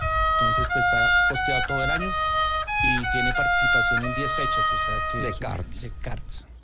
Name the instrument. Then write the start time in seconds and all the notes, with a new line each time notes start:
oboe
0.00 D#5
0.69 F5
1.33 F#5
1.68 F5
1.99 D#5
2.67 G#5
3.02 F#5
3.34 F5
4.02 D#5